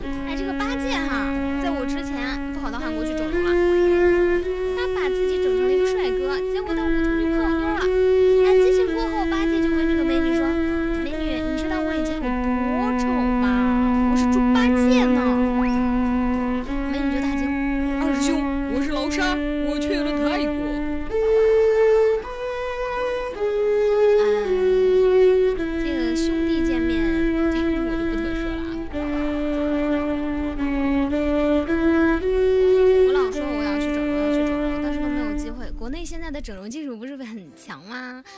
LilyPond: \new Staff \with { instrumentName = "viola" } { \time 4/4 \tempo 4 = 54 cis'2~ cis'8 dis'8 f'4 | fis'2 e'4 fis'4 | e'2 dis'4 b4~ | b2. cis'4~ |
cis'4 d'2 a'4 | b'4 gis'4 fis'4 e'4~ | e'2 d'4. cis'8 | d'8 e'8 fis'4 d'2 | }